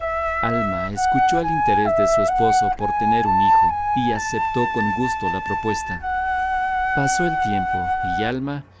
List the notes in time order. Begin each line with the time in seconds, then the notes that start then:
0.00 E5
0.94 F#5
1.42 G#5
1.85 E5
2.27 F#5
2.79 G#5
3.24 A5
3.69 G#5
4.15 A5
6.00 F#5